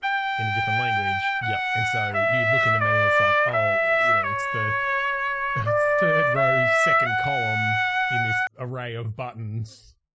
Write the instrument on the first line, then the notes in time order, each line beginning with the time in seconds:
trumpet
0.02 G5
1.42 F#5
2.13 E5
2.79 D5
3.52 E5
4.23 C#5
5.65 D5
6.35 E5
7.06 F#5